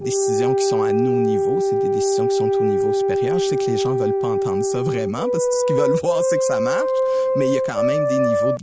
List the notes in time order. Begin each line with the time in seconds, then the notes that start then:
0.00 G4
5.17 B4
6.04 C5
7.74 D5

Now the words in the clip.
décisions qui sont à nos niveaux, c'est des décisions qui sont au niveau supérieur. Je sais que les gens veulent pas entendre ça vraiment, parce que ce qu'ils veulent voir, c'est que ça marche, mais il y a quand même des niveaux de